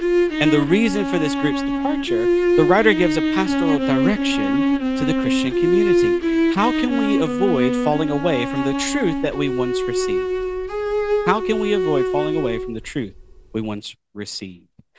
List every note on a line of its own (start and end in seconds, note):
0.00 0.30 F4
0.30 0.65 D#4
0.67 2.05 C#4
2.07 2.76 F4
2.77 3.45 D#4
3.45 3.77 C#4
3.77 4.12 C4
4.15 4.79 C#4
4.79 5.48 C4
5.51 6.20 F4
6.21 6.56 E4
6.57 6.87 D#4
6.87 7.22 C#4
7.24 7.91 B3
7.91 9.29 C#4
9.33 10.68 F#4
10.68 11.36 G#4
11.36 12.74 F#4